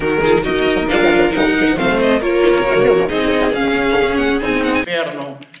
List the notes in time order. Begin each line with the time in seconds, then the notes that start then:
0.00 D#3 D#4 F#4 A#4
0.20 F4 G#4
0.41 D#4 F#4 A#4 D#5
0.87 D4 F4 F5
1.33 D#4 F#5
1.76 A3 C4 C5 F5
2.00 D#5
2.20 A#3 F4 A#4 C#5
2.65 F#4
3.07 C4 D#4 G#4 D#5
3.53 C#4 F5
4.16 F#5
4.41 C4 D#4 G#5
4.63 F#5
4.74 G#5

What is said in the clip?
Foi a substituição do ele, Teatro Apolo que ardeu. Fez o ardeu, não, foi deitado abaixo. O, o Tombo do Inferno,